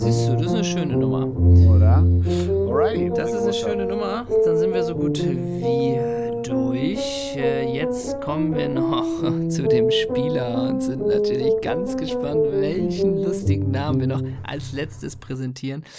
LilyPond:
\new Staff \with { instrumentName = "tuba" } { \time 4/4 \tempo 4 = 134 ais,4 f4 c4 f,4~ | f,4 f8 g8 a8 f8 ais4~ | ais4. a4 ais8 d8 f8~ | f8 ais2 c'4 cis'8~ |
cis'8 ais4 b8 cis'8 dis'8 b8 e'8~ | e'8 e4 a4 b4 c'8~ | c'8 gis4 a8 b8 c'8 b8 a8 | g8 f8 g4 g,4 c4 | }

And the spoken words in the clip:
Siehst du, das ist eine schöne Nummer. Oder? Alrighty. Das ist großer. eine schöne Nummer. Dann sind wir so gut wie durch. Äh, jetzt kommen wir noch zu dem Spieler und sind natürlich ganz gespannt, welchen lustigen Namen wir noch als letztes präsentieren.